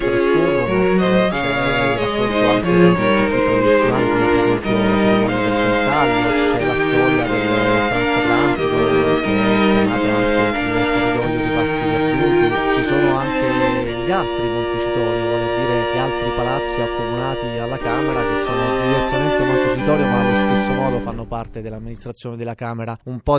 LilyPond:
<<
  \new Staff \with { instrumentName = "violin" } { \time 4/4 \tempo 4 = 91 cis''4. dis''8 f''4 dis''4 | cis''4 c''4 ais'4 dis''4 | f''2 g''4 f''4~ | f''4 dis''2 f''4~ |
f''4 g''2. | a''4 ais''2.~ | ais''1 | a''2 g''2 | }
  \new Staff \with { instrumentName = "violin" } { \time 4/4 gis'4 ais'8 c''8 cis''4. c''8 | gis'8 ais'4 gis'16 g'16 f'4 ais'4 | c''4 ais'8 gis'8 g'4 c''4 | ais'8 f'8 g'4 ais'4 c''4 |
ais'1 | c''4 d''2.~ | d''2. ais'4 | dis''4 d''8 c''8 b'2 | }
  \new Staff \with { instrumentName = "viola" } { \time 4/4 f'4 fis'4 gis'4. dis'8 | f'8 dis'4. d'4 dis'4~ | dis'4 d'4 dis'2 | d'4 ais4 dis'2 |
d'4 dis'4. f'8 g'8 f'8 | dis'4 f'2.~ | f'2. g'4~ | g'4 fis'4 d'2 | }
  \new Staff \with { instrumentName = "cello" } { \time 4/4 cis'4 fis4 cis4 gis4 | f8 g8 gis4. ais16 gis16 g4 | gis4 ais4 dis4 gis4 | ais4 dis4 g4 gis4 |
ais4 dis2 dis'8 d'8 | c'4 ais2.~ | ais2. dis'8 d'8 | c'4 d'4 g2 | }
>>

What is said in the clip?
trascorrono. Eh, c'è il racconto anche di riti più tradizionali come per esempio la cerimonia del ventaglio, c'è la storia del transatlantico che è chiamato anche il corridoio dei passi perduti, ci sono anche gli altri Montecitorio, vale a dire gli altri palazzi accomunati alla Camera che sono diversamente Montecitorio ma allo stesso modo fanno parte dell'amministrazione della Camera, un po'